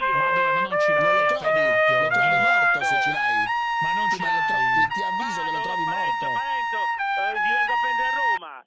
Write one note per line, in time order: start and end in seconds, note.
0.00 0.70 C5
0.70 1.40 D5
1.43 2.10 D#5
2.10 2.80 F5
2.80 3.14 G5
3.14 3.46 G#5
3.46 4.16 A#5
4.19 4.89 A5
4.90 6.98 A#5
6.98 7.33 G5
7.34 7.68 G#5
7.68 8.38 A#5